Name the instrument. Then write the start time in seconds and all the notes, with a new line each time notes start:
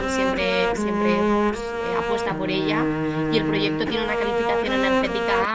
cello
0.00 C4
0.36 A#3
0.76 G#3
1.53 A#3
2.30 D#3
3.89 A#3
4.66 C4
5.05 A#3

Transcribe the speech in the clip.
siempre, siempre pues, eh, apuesta por ella y el proyecto tiene una calificación energética